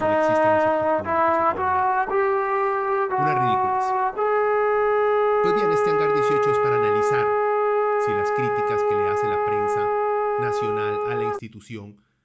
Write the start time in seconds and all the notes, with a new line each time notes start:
0.00 D#4
1.04 E4
1.56 F#4
2.09 G4
3.10 F#4
4.16 G#4